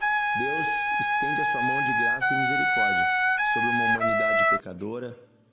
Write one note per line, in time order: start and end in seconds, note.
0.00 2.20 G#5
2.20 3.38 F#5
3.38 3.97 G#5
3.99 4.59 E5